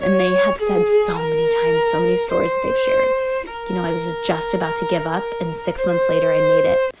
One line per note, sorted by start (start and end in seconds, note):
0.00 0.58 C#5
0.59 1.15 G#4
1.15 2.29 A#4
2.29 3.44 C5
3.46 5.77 A#4
5.77 6.91 C5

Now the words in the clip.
And they have said so many times, so many stories that they've shared. You know, I was just about to give up, and six months later, I made it.